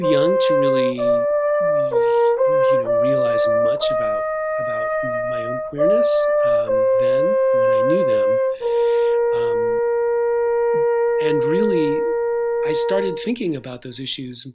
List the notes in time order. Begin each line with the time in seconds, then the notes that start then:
0.00 C5
0.97 D5
1.91 A#4
2.37 C5
2.85 D5
3.80 D#5
5.77 D5
6.67 C5
8.60 A#4